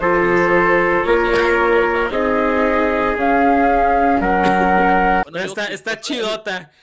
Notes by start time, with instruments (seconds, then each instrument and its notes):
0.00 bassoon F3, viola F4, trumpet A4, flute C5
1.03 bassoon A#3, trumpet A#4, flute C#5
2.10 bassoon C4, viola D#4, trumpet G#4, flute D#5
3.16 bassoon C#4, viola C#4, flute F5
4.20 bassoon F#3, trumpet A#4, flute F#5